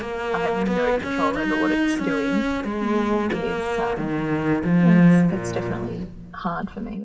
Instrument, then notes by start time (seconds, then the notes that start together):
cello
0.00 A#3
0.66 B3
1.03 C#4
1.34 D#4
1.98 C#4
2.64 G#3
3.32 A#3
3.97 D#3
4.64 F3
5.31 A#2